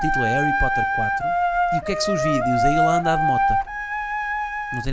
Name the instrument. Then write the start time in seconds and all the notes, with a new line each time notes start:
flute
0.00 G5
1.19 F5
1.82 D#5
2.40 F5
3.02 G5
3.66 G#5